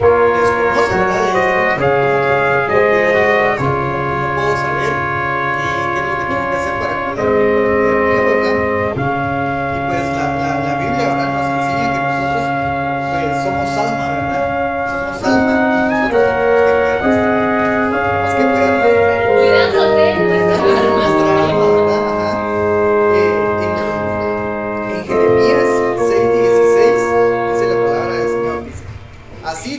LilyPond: <<
  \new Staff \with { instrumentName = "trumpet" } { \time 4/4 \tempo 4 = 67 cis''4. dis''8 f''4 dis''4 | cis''1 | dis''2 f''2~ | f''1~ |
f''4 fis''8. gis''16 fis''2 | f''2 dis''4 cis''4 | c''1 | dis''4 cis''2. | }
  \new Staff \with { instrumentName = "horn" } { \time 4/4 ais'4. c''8 cis''4 c''4 | gis'1~ | gis'1~ | gis'1~ |
gis'2 cis''4 dis''4 | cis''4. c''8 ais'8 gis'8 ais'8 g'8 | gis'1 | f'1 | }
  \new Staff \with { instrumentName = "trombone" } { \time 4/4 f'4 fis'4 gis'4. fis'8 | f'1 | c'2 cis'2~ | cis'1~ |
cis'4 dis'4 ais'4 gis'4~ | gis'4 ais'4 dis'2~ | dis'1 | c'4 ais2. | }
  \new Staff \with { instrumentName = "tuba" } { \time 4/4 ais4 fis4 cis4 gis4 | cis2. cis'4 | gis2 cis2~ | cis1 |
cis'4 c'4 ais4 c'4 | cis'8 c'8 ais8 gis8 g8 f8 g8 dis8 | gis1 | a4 ais2. | }
>>